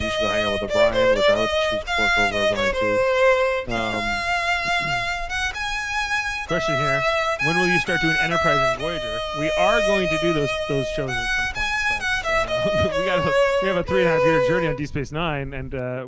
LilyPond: \new Staff \with { instrumentName = "violin" } { \time 4/4 \tempo 4 = 130 dis''4. d''8 c''8 d''8 dis''4 | f''4 dis''8 cis''8 c''2 | f''2.~ f''8 fis''8 | gis''2 e''2 |
gis''4 fis''4 e''4 dis''4~ | dis''1 | fis''4 gis''4 fis''8 e''8 dis''4 | cis''2 b'2 | }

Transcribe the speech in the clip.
you should go hang out with O'Brien, which I would choose Quark over O'Brien too. Um, question here: When will you start doing Enterprise and Voyager? We are going to do those those shows at some point, but uh, we got a we have a three and a half year journey on Deep Space Nine, and uh,